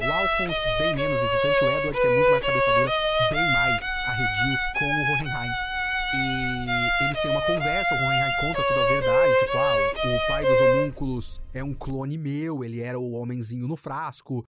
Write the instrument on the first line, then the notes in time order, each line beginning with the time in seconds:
violin
0.00 E5
0.48 D#5
0.97 C#5
1.93 B4
2.42 C#5
2.86 D#5
3.33 F5
3.81 F#5
4.74 G#5
5.24 F#5
6.66 F5
7.14 D#5
7.60 F5
8.54 C#5
9.01 C5
9.47 C#5
9.96 D#5
10.42 C5